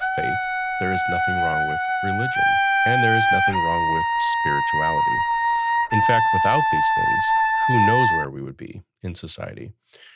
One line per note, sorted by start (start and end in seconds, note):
0.00 2.34 F#5
2.34 3.52 G5
3.53 5.88 A#5
5.90 8.25 A5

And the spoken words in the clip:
faith, there is nothing wrong with religion, and there is nothing wrong with spirituality. In fact, without these things, who knows where we would be in society?